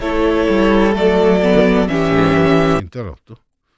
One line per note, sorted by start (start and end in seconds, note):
0.00 0.47 A3
0.00 0.93 E4
0.00 1.88 A4
0.00 0.94 C#5
0.49 0.95 G3
0.93 1.88 F#3
0.93 1.40 A3
0.93 1.88 D5
1.42 1.88 B3
1.88 2.80 E3
1.88 2.80 C#4
1.88 2.80 G4
1.88 2.80 E5